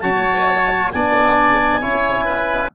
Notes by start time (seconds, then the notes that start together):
0.00 F#3 F#4 C#5 A5
0.91 B3 D4 D5 G#5
1.81 C#4 E4 C#5
2.25 B4